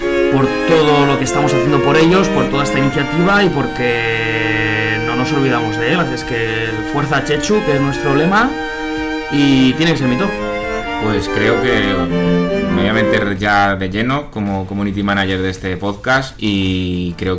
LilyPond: <<
  \new Staff \with { instrumentName = "violin" } { \time 4/4 \tempo 4 = 144 cis''4 gis''4 fis''4 f''8 dis''8 | cis''4 dis''4 f''2 | g''1~ | g''1~ |
g''2 gis''2 | g''1 | gis''4 f''2 g''8 f''8 | e''4 d''2 c''4 | }
  \new Staff \with { instrumentName = "violin" } { \time 4/4 gis'2 cis''4 c''4 | ais'2 c''4 ais'4~ | ais'1~ | ais'1~ |
ais'2 c''4 ais'4~ | ais'1 | c''2 ais'8 gis'8 g'4~ | g'4 a'4 g'8 f'8 e'4 | }
  \new Staff \with { instrumentName = "viola" } { \time 4/4 f'4 dis'4 cis'8 dis'8 f'4~ | f'4 dis'2 d'4 | dis'1~ | dis'1~ |
dis'2. f'4 | dis'1~ | dis'2 d'2 | c'2 b4 g4 | }
  \new Staff \with { instrumentName = "cello" } { \time 4/4 cis'4 c'4 ais4 a4 | ais8 gis8 g4 gis4 ais4 | dis1~ | dis1 |
dis'4 d'4 c'4 d'4 | dis'2. dis4 | gis4. a8 ais4 b4 | c'4 f4 g4 c4 | }
>>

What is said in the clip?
por todo lo que estamos haciendo por ellos, por toda esta iniciativa y porque no nos olvidamos de él, así es que fuerza Chechu, que es nuestro lema y tiene que ser mi top. Pues creo que me voy a meter ya de lleno como community manager de este podcast y creo